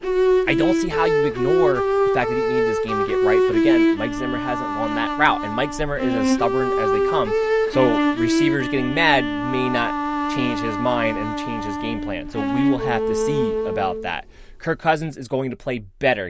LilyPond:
\new Staff \with { instrumentName = "viola" } { \time 4/4 \tempo 4 = 136 fis'4 e'4 a'4 fis'4 | g'4 a'4. g'8 fis'4 | e'4 d'2.~ | d'4. c'4 g'4.~ |
g'8 a'4 d'4 e'4 d'8~ | d'1~ | d'1 | cis'4 a2. | }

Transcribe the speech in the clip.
I don't see how you ignore the fact that you need this game to get right. But again, Mike Zimmer hasn't gone that route. And Mike Zimmer is as stubborn as they come. So receivers getting mad may not change his mind and change his game plan. So we will have to see about that. Kirk Cousins is going to play better.